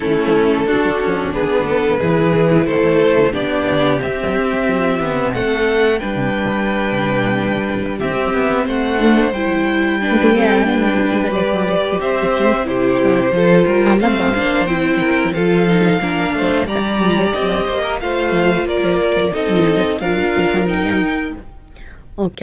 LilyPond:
<<
  \new Staff \with { instrumentName = "violin" } { \time 4/4 \tempo 4 = 90 a'2 b'2 | c''4 d''4 e''2 | fis''4 g''2. | e''4 fis''4 g''2~ |
g''4 d''4 e''4 c''4~ | c''4 f''4 g''4 f''4~ | f''4 ais''4 dis''4 f''4 | d''4 dis''4 f''4 g''4 | }
  \new Staff \with { instrumentName = "violin" } { \time 4/4 e'4 fis'4 gis'8 a'8 gis'4 | a'4 g'2. | a'4 b'2. | g'4 c''2 b'8 a'8 |
b'2 c''4 g'4 | a'8 ais'8 c''4. ais'8 a'4 | ais'8 c''8 d''4. c''16 ais'16 c''4 | ais'4 a'4 ais'2 | }
  \new Staff \with { instrumentName = "viola" } { \time 4/4 cis'4 d'2 e'4~ | e'4 d'4 c'2~ | c'4 d'2. | c'4. d'8 e'4 d'8 c'8 |
d'4 g'2 e'4 | f'4 c'8 d'8 e'4 f'8 dis'8 | d'4 g'2 f'4~ | f'4 dis'4 f'4 dis'4 | }
  \new Staff \with { instrumentName = "cello" } { \time 4/4 a4 d'8 cis'8 b4 e4 | a4 b4 c'4. b8 | a4 g2. | c'8 b8 a4 g2~ |
g2 c'4 c4 | f8 g8 a8 ais8 c'4 f4 | ais8 a8 g4 c'8 ais8 a4 | ais4 c'4 d'4 dis'4 | }
>>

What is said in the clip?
ren självbevarelsedrift. Jag behövde sondera, jag behövde se vad är det för människor? Är det här säkert för mig? Är det här en plats eller är det här människor jag kan lita på? Mm. Mm. Det är en väldigt vanlig skyddsmekanism för alla barn som växer upp med trauma på olika sätt. Det kan ju mm. också vara att du har missbruk eller psykisk mm. sjukdom i familjen. Och